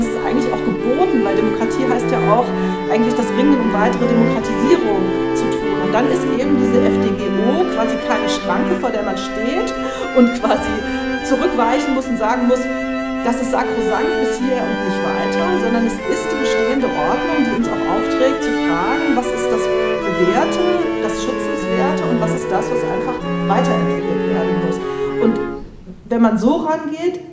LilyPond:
<<
  \new Staff \with { instrumentName = "violin" } { \time 4/4 \tempo 4 = 75 a'1 | b'4 c''8 b'8 a'2 | g'4 d''2 e''4~ | e''8 f''8 g''4. f''8 e''4~ |
e''4 fis''4 g''2 | fis''4 g''4 e''4 fis''4 | d''4 e''8 d''8 cis''2 | b'4 cis''4 a'4 gis'4 | }
  \new Staff \with { instrumentName = "violin" } { \time 4/4 fis'4 g'4 fis'8 g'8 a'4~ | a'8 g'2~ g'8 fis'4 | d'4 g'2.~ | g'1~ |
g'4 a'4 b'2 | c''4 b'4 a'2 | b'2 a'2~ | a'4 gis'4. fis'4 f'8 | }
  \new Staff \with { instrumentName = "viola" } { \time 4/4 d'4 e'2 d'4~ | d'4 c'8 d'8 e'4 d'8 c'8 | b4. c'8 d'8 b8 c'4~ | c'4 d'8 c'8 d'4 c'4~ |
c'2 d'2 | a'4 d'4 e'4 d'8 e'8 | fis'4 e'2 fis'4~ | fis'4 cis'2. | }
  \new Staff \with { instrumentName = "cello" } { \time 4/4 d4. cis8 d8 e8 fis8 d8 | g8 fis8 e8 d8 c4 d4 | g,4 g8 a8 b8 g8 c'4~ | c'4 b2 c'4~ |
c'4 a4 g2 | a4 b4 cis'4 d'8 cis'8 | b8 a8 gis4 a8 gis8 fis8 e8 | dis4 f4 fis4 cis4 | }
>>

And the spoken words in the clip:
es ist eigentlich auch geboten, weil Demokratie heißt ja auch eigentlich das Ringen um weitere Demokratisierung zu tun. Und dann ist eben diese FDGO quasi keine Schranke, vor der man steht und quasi zurückweichen muss und sagen muss, das ist sakrosankt bis hier und nicht weiter, sondern es ist die bestehende Ordnung, die uns auch aufträgt zu fragen, was ist das Bewährte, das Schützenswerte und was ist das, was einfach weiterentwickelt werden muss. Und wenn man so rangeht,